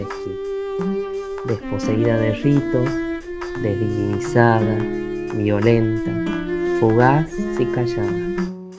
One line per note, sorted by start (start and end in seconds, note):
0.00 1.60 G4
1.60 1.98 C4
1.98 2.38 D4
2.41 3.22 E4
3.23 5.66 F4
5.67 6.46 E4
6.46 6.86 F4
6.86 7.26 E4
7.29 8.49 F4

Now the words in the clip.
esquina. Desposeída de ritos, desdivinizada, violenta, fugaz y callada.